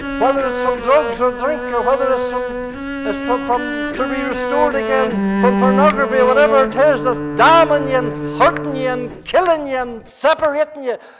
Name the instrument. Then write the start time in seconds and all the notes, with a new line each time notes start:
cello
0.00 C#4
0.41 B3
0.78 A#3
1.17 B3
2.74 C#4
3.55 D4
3.96 C#4
4.32 B3
4.71 A3
5.11 G3
5.91 A3
6.71 D3